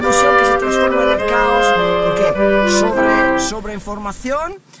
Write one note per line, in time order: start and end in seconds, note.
0.00 0.59 B3
0.00 1.16 G4
0.00 0.58 D5
0.00 0.60 F5
0.60 1.18 C4
0.60 0.90 C5
0.60 0.91 D#5
0.90 1.17 B4
0.90 1.17 D5
1.17 1.74 G#3
1.17 2.33 G#4
1.17 2.32 C5
1.17 1.46 D#5
1.49 1.77 F5
1.74 2.32 F3
1.74 2.88 D5
2.34 2.91 G3
2.34 2.62 G4
2.34 2.91 B4
2.62 2.90 F4
2.88 3.49 C3
2.88 3.50 E4
2.88 3.46 C5
2.95 3.53 G4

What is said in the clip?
ilusión que se transforma en el caos, porque sobre, sobre información,